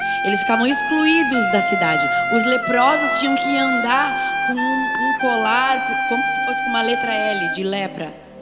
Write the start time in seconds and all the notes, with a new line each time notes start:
0.00 G5
0.68 G#5
1.33 F5
2.62 E5
3.23 F5
3.89 G5
4.56 A5
5.19 G5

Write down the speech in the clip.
Eles ficavam excluídos da cidade. Os leprosos tinham que andar com um, um colar, como se fosse com uma letra L de lepra.